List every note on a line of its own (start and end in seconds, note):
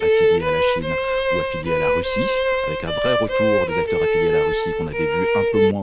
0.00 0.40 A4
0.40 0.80 B4
0.81 1.63 C5
1.65 2.02 B4
2.02 2.83 C5
2.86 3.27 D5
3.28 3.68 C5
3.68 3.86 A#4
3.86 4.88 A4
4.91 5.53 A#4
5.53 5.71 A4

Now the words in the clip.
affiliés à la Chine ou affiliés à la Russie, avec un vrai retour des acteurs affiliés à la Russie qu'on avait vu un peu moins